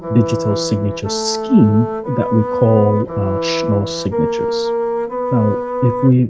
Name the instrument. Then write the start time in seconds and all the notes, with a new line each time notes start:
bassoon
0.00 E3
1.03 A3
2.02 B3
3.06 E3
4.10 A#3
5.08 B3